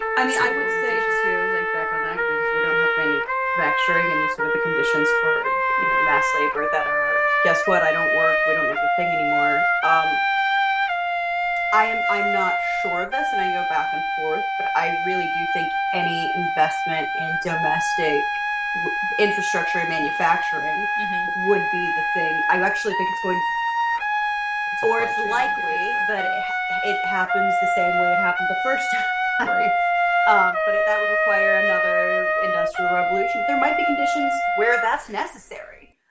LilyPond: \new Staff \with { instrumentName = "trumpet" } { \time 4/4 \tempo 4 = 55 a'2 ais'4 c''4 | ais'4 c''4 d''4 dis''4 | f''4 g''4 f''2 | g''1 |
gis''1~ | gis''4 ais''4 gis''2 | fis''4 f''4 fis''4 f''4 | dis''2 f''2 | }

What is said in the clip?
I mean, I would say too, like back on that, because we don't have manufacturing and sort of the conditions for you know mass labor that are. Guess what? I don't work. We don't make the thing anymore. Um, I am. I'm not sure of this, and I go back and forth, but I really do think any investment in domestic infrastructure and manufacturing Mhm. would be the thing. I actually think it's going a or it's likely indicates that, that, it, it happens the same way it happened the first time. Right. um, but it, that would require another industrial revolution. But There might be conditions where that's necessary.